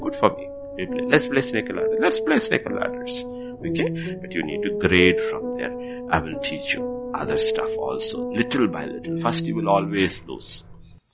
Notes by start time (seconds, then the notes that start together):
0.00 C#4
0.87 B3
1.75 A3
2.67 B3
3.63 E3
4.03 F#3
4.49 G#3
4.95 A3
5.40 B3
6.32 C#4
6.75 B3
7.25 A3
8.14 B3
9.03 E3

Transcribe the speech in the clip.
Good for me. We play. Let's play snake and ladder. Let's play snake and ladders. Okay? But you need to grade from there. I will teach you other stuff also. Little by little. First you will always lose.